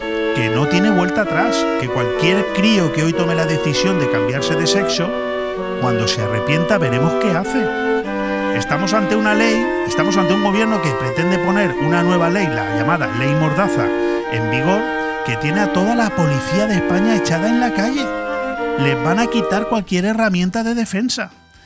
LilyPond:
<<
  \new Staff \with { instrumentName = "clarinet" } { \time 4/4 \tempo 4 = 97 cis''4 fis''4 e''4 d''4~ | d''4 cis''4 b'4 cis''8 d''16 e''16 | d''4 cis''4 d''4 e''4 | fis''4 g''2 a''4 |
ais''2 a''4 ais''4 | g''4 gis''2 g''4~ | g''2 gis''2 | g''4 f''2 dis''4 | }
  \new Staff \with { instrumentName = "violin" } { \time 4/4 a'2 ais'4 b'4~ | b'4 fis'2 g'4 | fis'2. g'4 | a'4 b'4 c''2 |
d''4 c''2 ais'4~ | ais'4 c''4 ais'2~ | ais'2 c''4 ais'4~ | ais'4 c''4 ais'2 | }
  \new Staff \with { instrumentName = "viola" } { \time 4/4 e'4 d'4 e'4 fis'4 | e'2 d'4 b4~ | b4 ais4 b2 | c'4 d'4 dis'4 f'4~ |
f'4 g'4 f'2 | dis'2 f'4 dis'4~ | dis'2. f'4 | dis'4. d'16 c'16 d'4 g'4 | }
  \new Staff \with { instrumentName = "bassoon" } { \time 4/4 a4 d'4 cis'4 b8 a8 | gis4 ais4 b4 e4 | b,4 fis4 b2 | a4 g4 c'4 d'8 dis'8 |
d'4 e'4 f'4 d'4 | dis'8 d'8 c'4 d'4 dis'4~ | dis'4 d'4 c'4 d'4 | dis'4 gis4 ais4 dis4 | }
>>